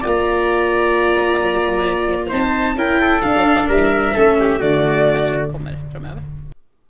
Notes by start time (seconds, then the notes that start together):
0.00 A#3 F4 D5
0.06 A#5
2.28 C4 D#4 C5 A5
2.75 C#4 E4 A#4 G5
3.00 A4
3.21 D4 F5
3.68 G3 A#4 E5
4.13 A3 C#4 A4
4.40 G4
4.59 D3 A3 F#4 D5